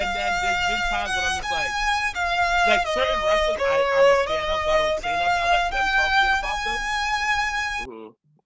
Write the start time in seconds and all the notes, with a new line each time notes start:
0.00 F5
1.05 F#5
1.42 G#5
2.14 F5
2.84 D#5
3.58 C#5
4.26 D#5
5.02 F5
5.71 G5
6.42 G#5